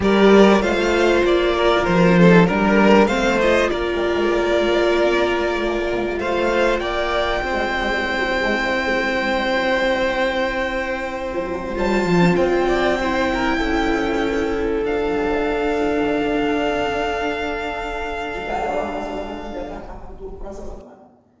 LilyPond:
<<
  \new Staff \with { instrumentName = "violin" } { \time 4/4 \tempo 4 = 97 d''4 f''4 d''4 c''4 | ais'4 f''8 dis''8 d''2~ | d''2 f''4 g''4~ | g''1~ |
g''2. a''4 | g''1 | f''1~ | f''1 | }
  \new Staff \with { instrumentName = "violin" } { \time 4/4 ais'4 c''4. ais'4 a'8 | ais'4 c''4 ais'2~ | ais'2 c''4 d''4 | c''1~ |
c''1~ | c''8 d''8 c''8 ais'8 a'2~ | a'1~ | a'1 | }
  \new Staff \with { instrumentName = "viola" } { \time 4/4 g'4 f'2~ f'8. dis'16 | d'4 c'8 f'2~ f'8~ | f'1~ | f'4 e'2.~ |
e'2. f'4~ | f'4 e'2. | d'1~ | d'1 | }
  \new Staff \with { instrumentName = "cello" } { \time 4/4 g4 a4 ais4 f4 | g4 a4 ais2~ | ais2 a4 ais4 | c'1~ |
c'2. g8 f8 | c'2 cis'2 | d'1~ | d'1 | }
>>